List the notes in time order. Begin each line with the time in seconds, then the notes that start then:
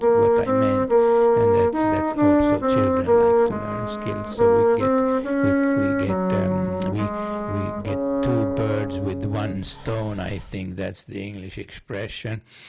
0.00 A#3
0.44 C4
0.89 A#3
1.72 D#4
2.15 D4
2.60 C4
3.06 A#3
3.49 G#3
4.37 A#3
4.78 C4
5.23 C#4
6.07 F#3
6.96 G#3
7.83 C#3